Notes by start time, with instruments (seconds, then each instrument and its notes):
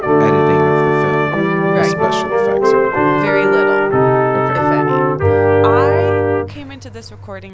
0.00 tuba D3, trombone A3, horn F#4, trumpet D5
1.32 tuba E3, trombone G3, horn G4
1.96 tuba F#3, trombone A3, horn A4
2.28 tuba G3, trombone A#3, horn G4
2.60 tuba A3, trombone C4, trumpet C5
2.92 tuba D3, trombone D4, horn F#4
3.26 tuba G3, horn G4, trumpet A#4
3.91 tuba C3, trombone D#4, trumpet A4
4.53 tuba D3, trombone D4, horn F#4
4.88 trombone C4
5.19 tuba G2, trombone A#3, horn D4, trumpet G4